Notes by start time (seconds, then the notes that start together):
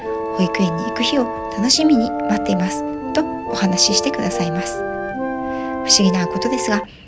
0.00 A3 E4 C#5 A5
1.73 D4 A4 F5
2.60 A5
3.01 C4 E4
3.44 A#3 F4 D5
3.85 A3
4.30 A#3 G5
4.72 G3
5.13 C4 E4 C5
5.98 A3 F#4 A5